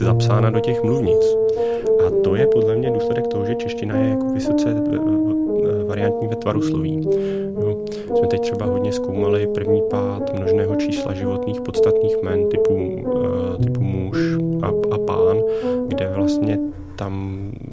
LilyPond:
\new Staff \with { instrumentName = "tuba" } { \time 4/4 \tempo 4 = 115 ais,4 ais4 a4 ais8 a8 | g8 a4 ais2 c'8~ | c'8 d'4 dis'4 gis4 ais8~ | ais8 dis4 g4 gis4 ais8~ |
ais8 b4 gis4 a8 b8 cis'8 | a8 d'8 cis'8 b4 a4 gis8 | a8 fis8 b4 b,4 e4 | gis4 a4 b8 cis'8 d'4 | }